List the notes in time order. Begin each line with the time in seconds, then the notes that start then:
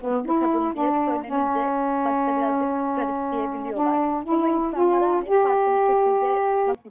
0.00 B3
0.25 E4
0.73 D4
1.24 C#4
3.73 D4
4.23 E4
4.72 F4
5.25 G4